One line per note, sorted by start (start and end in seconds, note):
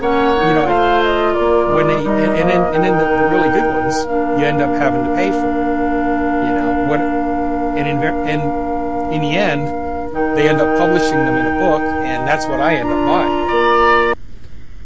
0.00 0.66 A#3
0.00 0.35 C#4
0.00 0.68 C#5
0.00 0.68 F#5
0.35 0.64 D#4
0.64 1.34 A3
0.64 1.99 F4
0.64 1.33 C5
0.64 1.02 F5
1.03 1.33 D#5
1.33 13.46 A#4
1.33 2.01 D5
1.39 1.67 A#3
1.67 2.00 G#3
2.02 2.37 G3
2.02 2.36 D#4
2.02 2.72 D#5
2.36 2.70 F3
2.36 2.70 A#3
2.70 4.02 D#3
2.70 4.05 D#4
2.70 4.03 G5
4.02 10.09 A#3
4.02 10.10 F5
4.09 10.12 D4
10.12 12.13 D#3
10.12 12.81 D#4
10.12 12.49 G5
12.13 12.79 D#4
12.49 12.82 G#5
12.79 13.46 D4
12.79 14.13 F4
12.79 14.13 A#5
13.47 14.13 A#3
13.47 14.13 D5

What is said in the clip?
you know, I, when they and, and, then and then the, the really good ones, you end up having to pay for. You know what? And in and in the end, they end up publishing them in a book, and that's what I end up buying.